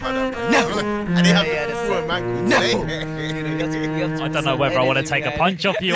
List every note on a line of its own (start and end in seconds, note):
0.01 0.33 C4
0.33 0.68 A#3
0.71 1.06 G#3
1.07 1.42 F3
1.42 2.11 A#3
2.11 2.80 A#2
2.80 5.40 D#3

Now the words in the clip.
brother, but no. I didn't have the fufu and man could no. say. you know, you have to put. You have to I don't know whether I want to take a punch off you